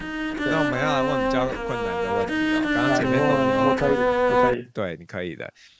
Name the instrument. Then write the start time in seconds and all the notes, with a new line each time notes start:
cello
0.00 D#4
0.38 D4
0.73 C4
1.55 A#3
2.28 D#4
2.63 D4
3.02 C4
3.80 B3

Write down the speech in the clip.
那我们要来问比较困难的问题了。刚刚前面都没有很困难、啊，我可以，我可以，对，你可以的。